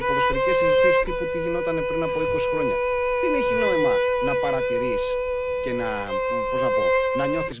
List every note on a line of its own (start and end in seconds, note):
0.00 0.33 B4
0.33 1.05 C5
1.06 6.06 B4
6.07 7.50 C5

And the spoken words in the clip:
ποδοσφαιρικές συζητήσεις τύπου τι γινόταν πριν από 20 χρόνια. Δεν έχει νόημα να παρατηρείς και να, πώς να πω, να νιώθεις